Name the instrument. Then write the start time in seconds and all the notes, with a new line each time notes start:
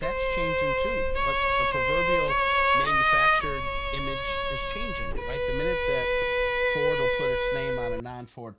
viola
0.02 C5
1.15 C#5
1.72 C5
2.28 C#5
2.85 D#5
3.40 C#5
5.17 B4